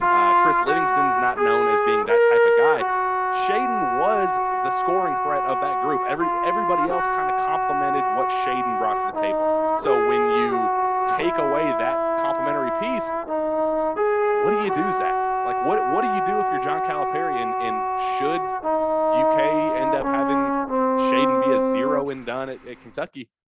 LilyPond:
\new Staff \with { instrumentName = "trombone" } { \time 4/4 \tempo 4 = 87 f'4 fis'4 gis'4 ais'4 | fis'1~ | fis'4 f'4 fis'2~ | fis'4~ fis'16 dis'4 gis'4 fis'8.~ |
fis'16 e'2. dis'8.~ | dis'16 gis'4 fis'2~ fis'8.~ | fis'2. dis'4~ | dis'4 cis'4 c'2 | }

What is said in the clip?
Uh, chris livingston's not known as being that type of guy Shaedon was the scoring threat of that group. Every everybody else kind of complemented what Shaedon brought to the table. So when you take away that complementary piece, what do you do, Zack? Like, what what do you do if you're John Calipari and and should UK end up having Shaedon be a zero and done at, at Kentucky?